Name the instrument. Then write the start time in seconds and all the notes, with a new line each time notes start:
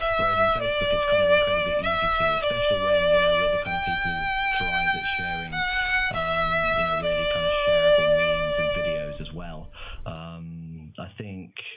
violin
0.00 E5
0.60 D5
1.82 E5
2.42 D5
3.65 G5
5.52 F#5
6.14 E5
7.02 D5